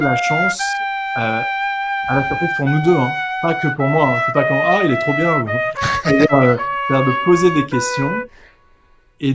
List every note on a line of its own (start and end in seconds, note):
0.00 0.56 F5
0.58 2.65 G5
2.65 3.77 F#5
3.78 4.34 E5
4.34 4.88 D#5
4.88 5.44 E5
5.46 5.74 D#5
5.75 6.03 C#5
6.04 6.28 D#5
6.28 6.56 E5
6.58 7.70 C#5
7.72 8.28 B4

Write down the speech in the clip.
la chance à la surprise pour nous deux, hein. pas que pour moi. Hein. C'est pas comme ah il est trop bien. C'est-à-dire de poser des questions et